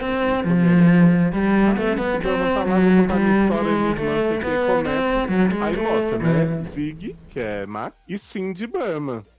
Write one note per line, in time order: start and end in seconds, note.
0.00 0.44 C4
0.44 1.32 F3
1.32 1.76 G3
1.76 1.97 A3
1.97 2.19 B3
2.23 2.65 C4
2.65 3.09 F#3
3.10 3.52 G3
3.52 3.96 G#3
3.97 4.41 A3
4.42 4.85 B3
4.85 5.28 C4
5.28 5.50 F#3
5.51 5.73 G#3
5.76 6.20 A3
6.20 6.64 E3